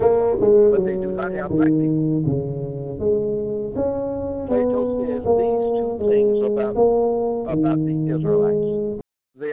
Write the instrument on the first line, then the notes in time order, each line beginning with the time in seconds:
tuba
0.00 A#3
0.40 G#3
0.73 F#3
1.49 D#3
2.26 C#3
2.99 G#3
3.75 C#4
4.48 B3
5.24 A#3
5.98 G#3
6.75 A#3
7.49 D#3
8.23 G#3